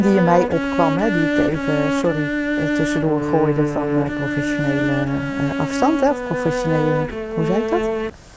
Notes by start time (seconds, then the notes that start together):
0.00 B3
0.51 C#4
0.99 D4
1.54 C#4
2.05 D4
3.04 D3
4.07 D4
5.07 C#4
6.07 B3
7.10 A3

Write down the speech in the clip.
die je mij opkwam, hè, die ik even, sorry, uh, tussendoor gooide van uh, professionele afstand, hè, of professionele, hoe zei ik dat?